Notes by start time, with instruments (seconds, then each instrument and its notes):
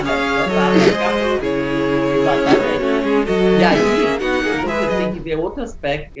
0.00 cello C#4, viola G#4, violin C#5 F5
0.45 cello F#3, viola A4, violin D#5
0.90 cello G#3, viola G#4, violin C5
1.20 viola F#4
1.40 cello C#3, viola E4, violin G#4 C#5
2.34 cello C#4
2.58 cello B3, viola D#4
2.79 cello A3, viola C#4, violin F#4
3.03 cello G#3, violin G#4
3.25 cello F#3, viola F#4, violin A4 D#5
3.73 cello G#3, viola B3, violin G#4 E5
3.97 cello A#3, viola C#4
4.19 cello B3, viola D#4, violin F#4 F#5
4.43 cello A#3, violin G#4
4.57 violin A#4
4.64 cello G#3, viola G#4, violin B4 E5
4.89 cello F#3, violin D#5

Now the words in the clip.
né? Não dá para ficar perto. Exatamente. E aí, você tem que ver outro aspecto que